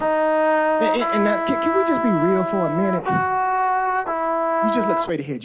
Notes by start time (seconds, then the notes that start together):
0.00 D#4
0.99 E4
3.05 F#4
4.06 E4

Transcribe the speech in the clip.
And, and, and now, can, can we just be real for a minute? You just look straight ahead.